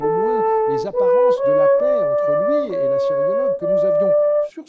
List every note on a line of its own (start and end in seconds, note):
0.00 0.90 A4
0.93 1.36 B4
1.36 1.79 C#5
1.79 2.68 D5
2.69 3.59 C#5
3.60 4.50 D5